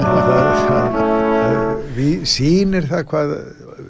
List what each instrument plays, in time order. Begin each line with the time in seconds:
0.00 bassoon F#3, clarinet A3, oboe D4, flute F#4
0.45 bassoon G#3
0.89 bassoon A3, oboe C#4, flute E4